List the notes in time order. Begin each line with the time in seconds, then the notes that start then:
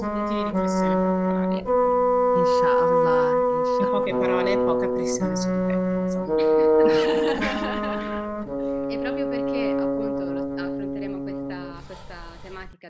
0.00 G#3
0.52 F#3
1.64 B3
4.09 B2
5.19 F#3
6.26 D#3
7.38 G#3
8.44 C#3